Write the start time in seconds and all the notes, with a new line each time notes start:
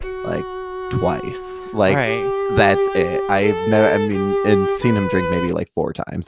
0.02 F#4
2.04 G4
3.41 A4
4.13 G4
4.80 B4